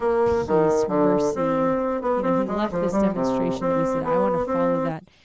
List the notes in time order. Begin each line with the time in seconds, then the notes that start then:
0.00 A#3
0.47 D#3
0.87 D3
1.35 C4
2.01 B3
2.22 C4
2.47 G#3
2.71 F3
2.91 G3
3.13 C3
3.60 C4
4.03 B3
4.46 C4